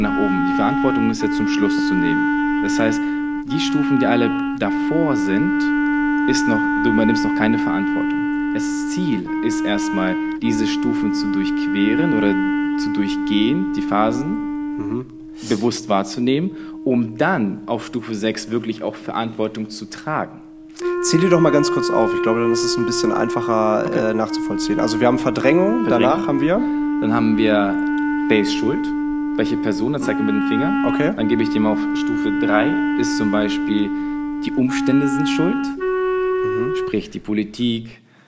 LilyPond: \new Staff \with { instrumentName = "clarinet" } { \time 4/4 \tempo 4 = 52 cis'4 d'2 cis'4 | d'1 | dis'4 d'2.~ | d'4 dis'2.~ |
dis'2 f'2~ | f'4 dis'4 e'4 d'4~ | d'2 cis'4 d'4~ | d'2 cis'4 fis'4 | }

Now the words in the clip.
nach oben. Die Verantwortung ist ja zum Schluss zu nehmen. Das heißt, die Stufen, die alle davor sind, ist noch, du übernimmst noch keine Verantwortung. Das Ziel ist erstmal, diese Stufen zu durchqueren oder zu durchgehen, die Phasen mhm. bewusst wahrzunehmen, um dann auf Stufe 6 wirklich auch Verantwortung zu tragen. Zähle doch mal ganz kurz auf. Ich glaube, dann ist es ein bisschen einfacher okay. äh, nachzuvollziehen. Also wir haben Verdrängung, Verdrängung, danach haben wir. Dann haben wir Wer ist schuld? Welche Person? Da zeigt er mit dem Finger. Okay. Dann gebe ich mal auf Stufe 3 ist zum Beispiel, die Umstände sind schuld. Mhm. Sprich, die Politik,